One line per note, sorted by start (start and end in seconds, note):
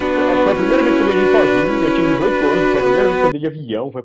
0.00 0.55 B3
0.00 0.55 D4
0.00 2.20 F#4
0.00 3.32 B4
0.56 1.12 C#4
0.56 1.10 E4
1.10 1.66 D4
1.10 1.65 F#4
1.66 2.22 C#4
1.66 2.21 E4
2.20 2.77 D4
2.20 3.32 F#4
2.20 3.31 B4
2.80 3.32 B3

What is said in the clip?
Foi, é, foi, a primeira vez que eu viajei sozinho. Eu tinha 18 anos, foi a primeira vez que eu andei de avião, foi a